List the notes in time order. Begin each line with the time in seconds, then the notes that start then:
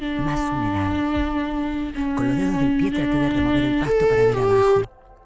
0.00 D4
1.94 C#4
2.92 D4
3.86 A4
4.33 G4